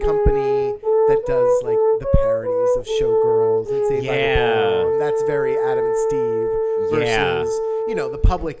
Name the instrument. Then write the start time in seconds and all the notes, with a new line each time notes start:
horn
0.00 G#4
0.82 A4
1.23 B4
1.63 A4
2.01 C#5
2.43 B4
2.86 A4
3.65 G#4
4.05 A4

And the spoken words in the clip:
company that does like the parodies of Showgirls and Saved by the Bell, and that's very Adam and Steve versus Yeah. you know the public